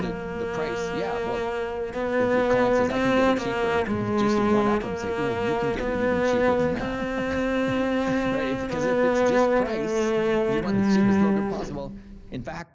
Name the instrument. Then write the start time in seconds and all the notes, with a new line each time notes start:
cello
0.00 A#3
1.93 B3
2.90 C4
3.37 A#3
3.87 G#3
4.81 A#3
5.79 B3
6.79 C4
8.69 B3
9.66 A3
10.63 G3